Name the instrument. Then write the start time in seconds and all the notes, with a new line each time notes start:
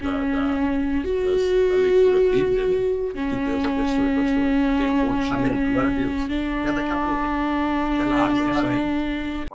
viola
0.00 C#4
1.04 F#4
3.14 C#4
6.29 D4